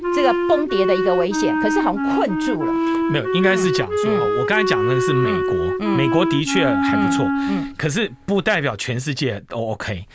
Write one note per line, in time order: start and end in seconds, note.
0.00 0.65 F4
0.66 1.27 F#4
1.27 1.91 D#4
1.91 2.24 C#4
2.25 2.56 D#4
2.56 3.20 E4
3.20 3.85 F#4
3.86 4.51 G#4
4.51 5.80 F#4
5.80 6.43 E4
6.43 7.72 C#4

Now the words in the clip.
这个崩跌的一个危险，可是好像困住了。没有，应该是讲说，嗯、我刚才讲的那个是美国，嗯、美国的确还不错，嗯，嗯，可是不代表全世界都 OK。